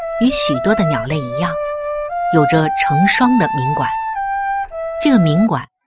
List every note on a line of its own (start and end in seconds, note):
0.00 0.26 E5
0.28 0.53 D5
0.53 1.05 E5
1.09 2.09 D5
2.09 2.61 F5
2.62 3.11 G5
3.11 4.14 A5
4.14 4.66 G5
4.70 5.47 E5